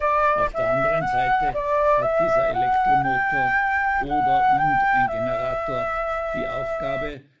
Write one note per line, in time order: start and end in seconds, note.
0.00 0.50 D5
0.53 1.00 E5
1.00 1.51 F#5
1.53 2.02 D5
2.02 2.52 E5
2.53 3.03 F#5
3.03 4.04 G5
4.08 4.58 F#5
4.58 5.07 G5
5.07 7.11 E5